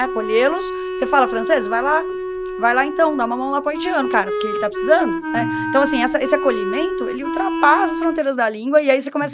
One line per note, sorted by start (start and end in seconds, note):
0.01 3.71 F#4
3.71 3.96 E4
3.97 4.22 F#4
4.22 4.71 G#4
4.71 4.95 F#4
4.95 5.20 E4
5.20 6.19 D#4
6.19 7.18 F#4
7.20 8.20 E4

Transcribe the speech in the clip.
Acolhê-los. Você fala francês? Vai lá. Vai lá então, dá uma mão lá pro haitiano, cara, porque ele tá precisando, né? Uhum. Então, assim, essa- esse acolhimento, ele ultrapassa as fronteiras da língua e aí você começa